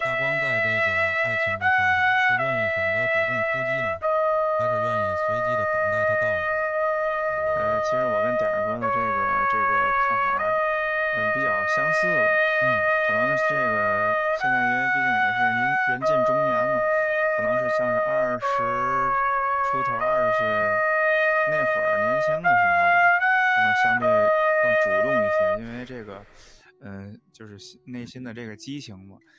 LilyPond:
\new Staff \with { instrumentName = "trumpet" } { \time 4/4 \tempo 4 = 75 e''2 fis''4 e''4~ | e''4 dis''2.~ | dis''2. cis''4~ | cis''4 dis''2.~ |
dis''2 fis''2 | dis''2. cis''4~ | cis''4 dis''2. | f''4 fis''4 dis''2 | }